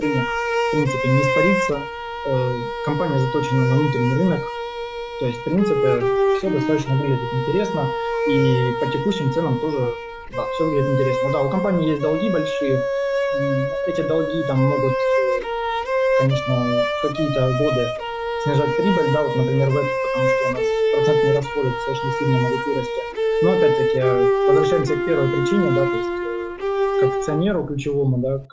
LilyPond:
\new Staff \with { instrumentName = "violin" } { \time 4/4 \tempo 4 = 70 ais'4 c''4 ais'2~ | ais'2~ ais'8 gis'8 g'8 dis'8 | ais'1 | c''2 cis''2~ |
cis''4 c''4 ais'8 c''8 d''4 | dis''4 ais'2 c''4 | a'4 ais'2 a'4 | g'4 f'2 g'4 | }